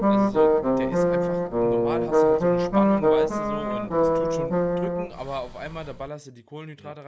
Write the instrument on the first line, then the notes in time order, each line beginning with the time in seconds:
bassoon
0.00 G3
0.33 D#3
0.61 C3
0.90 F3
1.49 A#2
2.10 D#3
2.39 F3
2.72 G3
3.00 D#3
3.28 G#3
3.89 E3
4.49 F3